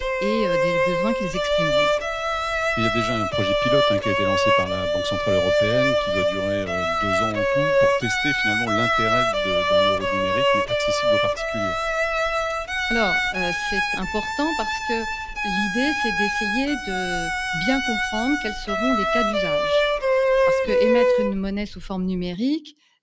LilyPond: \new Staff \with { instrumentName = "violin" } { \time 4/4 \tempo 4 = 90 c''2 d''4 e''4~ | e''4 d''4 cis''4 d''4~ | d''2 e''4 cis''4 | fis''4 e''4 d''4 cis''4 |
d''4 e''2 fis''4 | gis''4 a''2 gis''4~ | gis''4 fis''2. | e''4 d''4 c''4 b'4 | }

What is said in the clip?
et des besoins qu'ils exprimeront. Mais il y a déjà un projet pilote hein, qui a été lancé par la Banque centrale européenne, qui doit durer deux ans en tout, pour tester finalement l'intérêt d'un euro numérique, mais accessible aux particuliers. Alors, euh, c'est important parce que l'idée, c'est d'essayer de bien comprendre quels seront les cas d'usage. Parce que émettre une monnaie sous forme numérique,